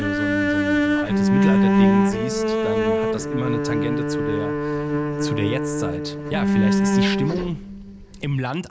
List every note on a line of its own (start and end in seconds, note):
0.00 1.05 D4
1.08 2.11 G3
2.11 3.17 A3
3.18 6.32 D3
6.32 7.37 G3